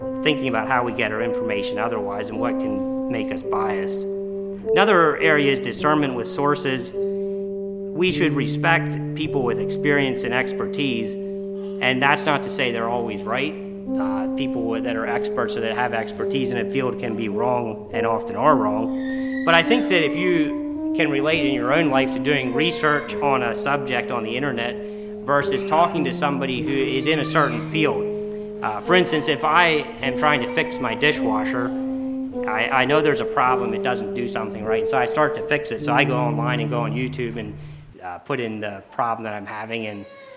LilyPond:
\new Staff \with { instrumentName = "tuba" } { \time 4/4 \tempo 4 = 52 c'4 b4 c'4 g4 | a8 g8 fis4 g4 d4 | g1 | c'4 gis4 g4 gis8 ais8 |
c'4 d'4 dis'8 d'8 c'8 ais8 | gis2 g8 f8 dis4 | gis4 ais4 b4 c'4 | b8 a8 g4 a4 d4 | }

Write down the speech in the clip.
thinking about how we get our information otherwise and what can make us biased. Another area is discernment with sources. We should respect people with experience and expertise, and that's not to say they're always right. Uh, people that are experts or that have expertise in a field can be wrong and often are wrong. But I think that if you can relate in your own life to doing research on a subject on the internet versus talking to somebody who is in a certain field, uh, for instance, if I am trying to fix my dishwasher, I, I, know there's a problem, it doesn't do something right, and so I start to fix it. So I go online and go on YouTube and uh, put in the problem that I'm having, and